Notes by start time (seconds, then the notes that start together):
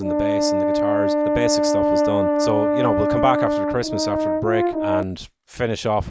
0.00 D4
3.81 D#4
4.43 F4
4.73 D#4